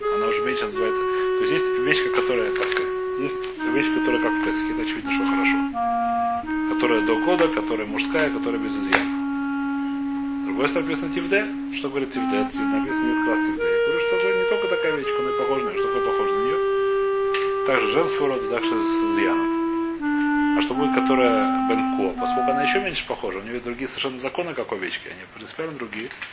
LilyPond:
\new Staff \with { instrumentName = "clarinet" } { \time 4/4 \tempo 4 = 84 gis'4 fis'2.~ | fis'4 dis'2 cis'4 | ais4 dis'2 cis'4~ | cis'1~ |
cis'4 c'8 cis'8 dis'4 ais'4~ | ais'4 gis'4 g'2~ | g'2 e'2 | d'4 c'2 b4 | }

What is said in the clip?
Она уже меньше называется. То есть есть вещь, которая, как сказать, есть вещь, которая как в Песахе. Это очевидно, что хорошо. Которая до года, которая мужская, которая без изъяна. Другой стороны написано Тивде. Что говорит Тивде? Тив- Написано несколько раз Тивде. Я говорю, что не только такая овечка, но и похожа на нее. Что такое похоже на нее? Также женского рода, также с изъяном. А что будет, которая Бенко? Поскольку она еще меньше похожа, у нее другие совершенно законы, как овечки, они принципиально другие.